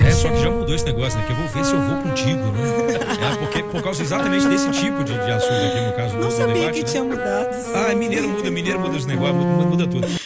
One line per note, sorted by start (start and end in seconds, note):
0.01 1.03 A#3
1.04 1.53 D#4
1.53 2.03 C#4
2.03 2.54 C4
2.54 3.05 A#3
3.06 4.08 G#3
4.08 5.09 C#4
5.11 6.11 B3
6.11 7.12 A#3
7.13 7.64 B3
7.64 8.15 A#3
8.15 8.65 G#3
8.65 9.15 F#3
9.15 10.16 F3